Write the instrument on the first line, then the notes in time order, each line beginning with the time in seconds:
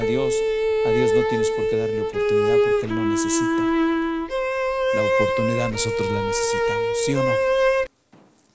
violin
0.00 A4
2.12 G#4
2.88 E4
4.29 C5
5.73 A#4
7.14 C5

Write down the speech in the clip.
a Dios. A Dios no tienes por qué darle oportunidad porque Él no necesita. La oportunidad nosotros la necesitamos, ¿sí o no?